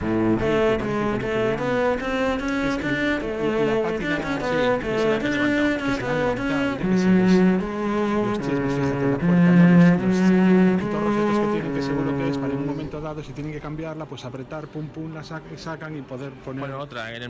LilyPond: \new Staff \with { instrumentName = "cello" } { \time 4/4 \tempo 4 = 150 a,4 a4 gis4 a4 | b4 c'4 cis'4 d'4 | a2 d'8 cis'8 b4 | a4 d'4. cis'8 b4 |
cis'4 fis2 gis4~ | gis4 cis2 f4~ | f4 fis2 gis4~ | gis4 cis2. | }